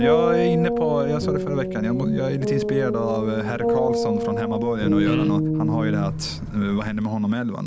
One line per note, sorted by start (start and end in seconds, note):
0.00 1.20 A#3
1.21 2.41 F#3
2.41 3.60 G#3
3.60 4.80 A#3
4.81 6.01 D#3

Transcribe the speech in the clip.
Jag är inne på, jag sa det förra veckan, jag, jag är lite inspirerad av eh, herr Karlsson från hemmaborgen och göra Mm. Han har ju det här att, eh, vad händer med honom elvan?